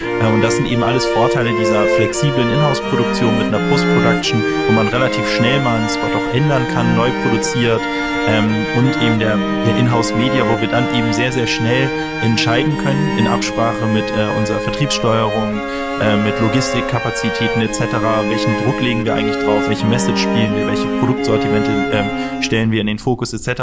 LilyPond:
<<
  \new Staff \with { instrumentName = "violin" } { \time 4/4 \tempo 4 = 85 ais'4 d''4 c''4 d''4 | dis''4 f''4 g''4 f''4~ | f''4 g''2 f''4 | g''8 f''8 dis''4 f''2 |
g''2 ais''4 gis''4~ | gis''4 dis''4 f''2 | g''4 gis''2 f''4 | dis''2 f''2 | }
  \new Staff \with { instrumentName = "violin" } { \time 4/4 f'4 ais'4 c''4 ais'4~ | ais'4 gis'4 g'4 c''4 | ais'1~ | ais'2 c''4 ais'4~ |
ais'2. c''4~ | c''2 cis''2~ | cis''4 c''2 gis'4 | ais'4 gis'2. | }
  \new Staff \with { instrumentName = "viola" } { \time 4/4 d'4 f'2. | ais8 c'8 d'4 dis'2 | d'4 dis'2 d'4 | dis'8 d'8 dis'2 d'4 |
dis'1~ | dis'4 gis'2. | ais'4 dis'2 cis'4~ | cis'4 c'4 cis'4 c'4 | }
  \new Staff \with { instrumentName = "cello" } { \time 4/4 ais,4 ais4 a4 ais8 gis8 | g4 f4 dis4 gis4 | ais4 dis8 f8 g8 dis8 ais4 | dis4 g4 gis4 ais4 |
dis2 g4 gis4~ | gis2 cis'4 c'4 | ais4 gis2 cis'4 | g4 gis4 cis2 | }
>>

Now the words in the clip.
Äh, und das sind eben alles Vorteile dieser Flexibilität flexiblen Inhouse-Produktion mit einer Post-Production, wo man relativ schnell mal einen Spot auch ändern kann, neu produziert ähm, und eben der, der Inhouse-Media, wo wir dann eben sehr, sehr schnell entscheiden können in Absprache mit äh, unserer Vertriebssteuerung, äh, mit Logistikkapazitäten etc., welchen Druck legen wir eigentlich drauf, welche Message spielen wir, welche Produktsortimente ähm, stellen wir in den Fokus etc.